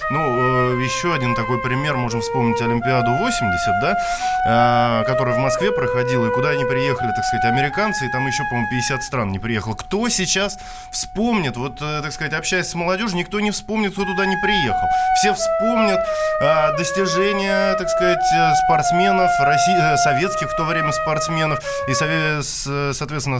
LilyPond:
\new Staff \with { instrumentName = "flute" } { \time 4/4 \tempo 4 = 86 dis''4 c''2 ais'4 | f''2 fis''4 dis''4 | b'2 fis''4 gis''4~ | gis''4 fis''2.~ |
fis''1 | gis''4 fis''4 e''4 dis''4 | cis''4 dis''8 e''8 fis''4 f''4~ | f''4 dis''2 cis''4 | }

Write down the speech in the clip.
ну, э, еще один такой пример, можем вспомнить Олимпиаду 80, да, э, которая в Москве проходила, и куда они приехали, так сказать, американцы, и там еще, по-моему, 50 стран не приехало. Кто сейчас вспомнит, вот, э, так сказать, общаясь с молодежью, никто не вспомнит, кто туда не приехал. Все вспомнят достижения, так сказать, спортсменов, России, советских в то время спортсменов, и, соответственно,